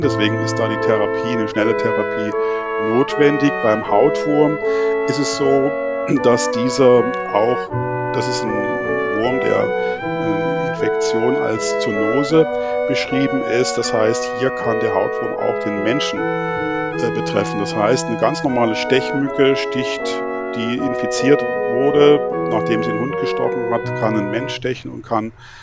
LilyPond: <<
  \new Staff \with { instrumentName = "trumpet" } { \time 4/4 \tempo 4 = 78 a'2 b'4 cis''4 | dis''4 e''2. | d''8 cis''4. b'4 d''4 | e''8 fis''8 g''4 fis''4 e''4 |
fis''2 d''16 dis''4.~ dis''16 | e''4 fis''4 gis''2 | fis''4 e''2 dis''4~ | dis''4 cis''4. b'4. | }
  \new Staff \with { instrumentName = "horn" } { \time 4/4 e'2 b'4 a'4~ | a'4 b'4 a'4 cis''4 | b'4. ais'8 fis'2 | g'8 a'8 b'4 a'4 b'8 cis''8 |
d''4 cis''4 b'2~ | b'1~ | b'8 a'8 gis'4 fis'2 | gis'2 fis'2 | }
  \new Staff \with { instrumentName = "trombone" } { \time 4/4 c'2 e'2 | fis'4 e'4 cis'2 | d'8 e'8 fis'4 d'4. cis'8 | b4 e'2~ e'8 cis'8 |
b4 fis'2. | gis'4 a'4 gis'8 fis'8 e'4 | dis'4 e'4 cis'4 b4~ | b2 ais4 dis'4 | }
  \new Staff \with { instrumentName = "tuba" } { \time 4/4 a,4 a4 gis4 a4 | gis8 fis8 gis4 a4 ais4 | b4 fis4 b,4 b8 a8 | g8 fis8 e4 a4 gis8 a8 |
b4 ais4 b4 a4 | gis8 fis8 e8 dis8 e2 | b4 cis'4 ais4 b8 ais8 | gis8 fis8 e4 fis4 b,4 | }
>>